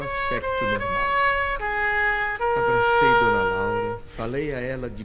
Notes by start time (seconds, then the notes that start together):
0.00 C#5
0.41 C5
0.79 C#5
1.59 G#4
2.39 A#4